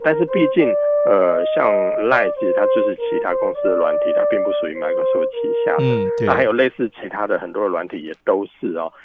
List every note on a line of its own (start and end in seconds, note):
0.00 0.28 A#4
0.28 0.57 C5
0.58 1.17 D5
1.19 2.08 D#5
2.09 2.36 D5
2.36 2.96 C5
2.98 3.27 A#4
3.28 3.54 C5
3.54 4.73 D5
4.73 5.32 C5
5.32 6.51 A#4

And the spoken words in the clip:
但是毕竟呃像 Line 其实它就是其他公司的软体，它并不属于 Microsoft 旗下的。嗯，对。它还有类似其他的很多的软体也都是哦。